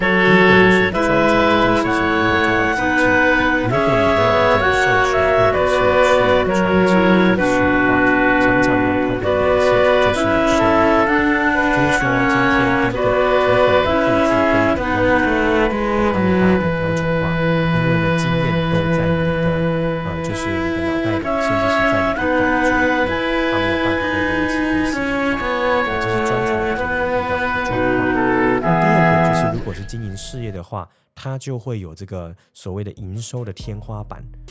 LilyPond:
<<
  \new Staff \with { instrumentName = "clarinet" } { \time 4/4 \tempo 4 = 65 cis''4 e''4 fis''2 | e''4 fis''8 e''8 d''4 cis''4 | b'2 d''4 e''4 | fis''2 d''4 e''4 |
fis''4 gis''2.~ | gis''2. e''4 | fis''4 gis''2. | fis''2. e''4 | }
  \new Staff \with { instrumentName = "oboe" } { \time 4/4 a'4 b'4 cis''4 b'4 | cis''2 b'4 ais'4 | fis'2 b'4. a'8~ | a'8 b'8 cis''4 b'4. gis'8 |
b'1~ | b'2. cis''4 | b'2. cis''4~ | cis''4 b'4. a'8 gis'4 | }
  \new Staff \with { instrumentName = "clarinet" } { \time 4/4 fis'4 e'2 dis'4 | gis'4 fis'2~ fis'8 e'8 | d'2 fis'4 e'4 | d'4 cis'4 fis'4 e'4 |
dis'4 e'2.~ | e'1 | dis'4 e'2.~ | e'2 dis'4 b4 | }
  \new Staff \with { instrumentName = "cello" } { \time 4/4 fis4 gis4 a4 b4 | cis'8 b8 ais4 b4 fis4 | b,2 b4 cis'4 | d'4 ais4 b4 cis'4 |
b8 a8 gis8 fis8 e2~ | e2 e'4 cis'4 | b4 e'4 dis'4 cis'8 b8 | a4 b4 b,4 e4 | }
>>